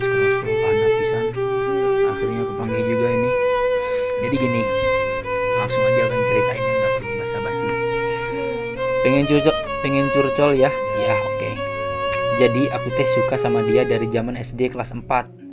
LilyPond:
\new Staff \with { instrumentName = "violin" } { \time 4/4 \tempo 4 = 135 g'4 a'2 g'4~ | g'2 b'2~ | b'4.~ b'16 c''2 b'16~ | b'8. c''4 b'4 c''4 ais'16~ |
ais'2.~ ais'8. c''16~ | c''8. dis''4 cis''2 c''16~ | c''2 cis''2~ | cis''4 c''4 gis'2 | }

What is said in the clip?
scroll scroll ke pisan. Akhirnya kepanggih juga ini. Jadi gini langsung aja kayak ceritainnya nggak perlu basa-basi pengen curcol pengen curcol ya? Ya oke. Okay. jadi aku teh suka sama dia dari zaman SD kelas 4